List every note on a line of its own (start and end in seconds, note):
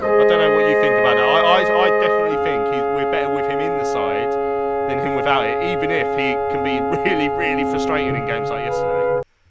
0.00 2.31 G#3
0.00 9.23 G#4
0.00 2.30 C5
0.00 2.30 D#5
2.30 8.08 C#4
2.30 8.64 C#5
2.30 9.22 F5
8.08 9.23 C#3
8.67 9.23 B4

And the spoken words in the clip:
I don't know what you think about it. I, I, I definitely think he, we're better with him in the side than him without it, even if he can be really, really frustrating in games like yesterday.